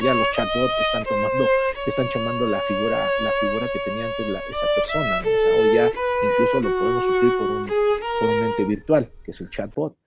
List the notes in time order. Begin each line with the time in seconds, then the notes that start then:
0.00 C#5
0.34 D#5
1.04 C5
1.74 C#5
4.52 D5
4.87 E5
5.24 A4
5.95 B4
6.62 F#4
7.68 G#4
8.01 A#4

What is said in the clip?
Ya los chatbots están tomando, están tomando la figura, la figura que tenía antes la, esa persona, ¿no? O sea, hoy ya incluso lo podemos suplir por un, por un ente virtual, que es el chatbot.